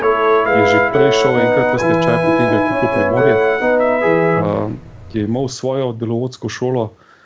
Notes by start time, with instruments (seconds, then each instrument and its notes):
0.00 tuba A3, trombone E4, horn A4, trumpet C#5
0.45 tuba G#3, horn B4, trumpet F5
0.91 tuba A3, horn C#5, trumpet F#5
1.33 tuba B3, trombone D#4, horn B4
1.77 tuba E3, trombone E4, trumpet G#5
2.23 tuba E4
2.47 tuba D#4
2.69 tuba C#4, horn C#5
2.94 tuba B3
3.15 tuba A3, trumpet F#5
3.60 tuba B3, trombone D#4, horn B4
3.79 trumpet E5
4.01 tuba E3, trombone G#4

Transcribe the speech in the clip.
je že prej šel enkrat v stečaj, potem ga je kupil Primorje. Uh, je imel svojo delovodsko šolo,